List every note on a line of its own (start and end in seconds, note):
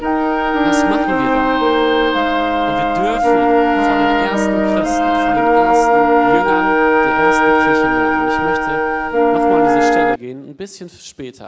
0.00 3.21 D#4
0.00 0.53 D#4
0.00 1.06 A#4
0.00 2.13 G5
0.53 1.07 D4
1.06 1.59 C4
1.06 3.21 C5
1.59 2.12 A#3
2.13 3.21 G#3
2.13 4.27 F5
3.21 3.75 A#3
3.21 4.28 D4
3.21 4.83 A#4
3.75 4.28 G#3
4.29 4.83 G3
4.29 5.89 D#4
4.29 4.83 D#5
4.83 5.35 G#3
4.83 5.35 C5
4.83 6.43 F5
5.35 6.42 A#3
5.35 9.64 A#4
5.89 6.43 D4
6.43 9.10 D#3
6.43 9.12 D#4
6.43 9.11 G5
9.10 10.16 A#3
9.10 10.16 D4
9.10 10.16 F5
9.64 10.16 G#4